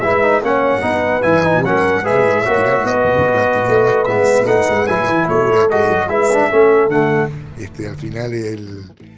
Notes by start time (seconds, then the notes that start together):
0.00 G#3 E4 B4 E5
0.22 D#4
0.42 A#3 C#4 C#5 F#5
0.81 B3 D#4 B4
1.22 E3 E4 G#5
1.43 D#4
1.63 F#3 C#4 A#4 F#5
2.03 G#3 G#4 B4 E5
2.44 A#3 F#4 C#5
2.83 B3 B4 D#5
3.68 A3
4.04 G#3 B3 E5
4.45 A3 D#4 F#5
4.69 G#3
4.86 F#3 E4 G#5
5.08 E3
5.26 A3 A4 C#5
5.70 G#3 F#4 D#5
5.88 F#3
6.07 G#3 E4 B4 E5
6.32 D4
6.49 A3 C#4 A4
6.88 D3 A3 F#5